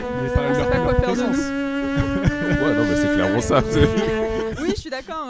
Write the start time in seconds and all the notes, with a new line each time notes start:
0.00 B3
1.15 C#4
2.26 D4
3.39 A3